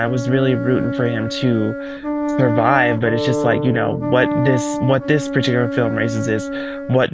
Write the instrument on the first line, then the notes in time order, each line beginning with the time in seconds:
bassoon
0.00 C#4
2.01 D4
3.00 D3
3.99 D4
4.98 C#4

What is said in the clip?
i was really rooting for him to survive but it's just like you know what this what this particular film raises is what